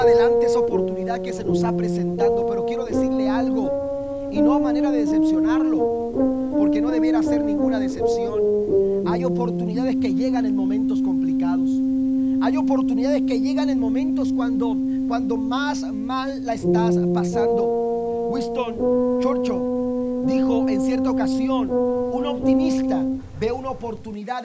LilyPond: \new Staff \with { instrumentName = "tuba" } { \time 4/4 \tempo 4 = 83 ais4 fis4 f4 ais4 | c'4 cis'4 d'4 dis'4 | ais8 c'8 d'8 dis'8 d'8 c'8 ais8 gis8 | g8 f4 c'2~ c'8~ |
c'1~ | c'2. f4 | ais2 b2 | c'2 b4 c'4 | }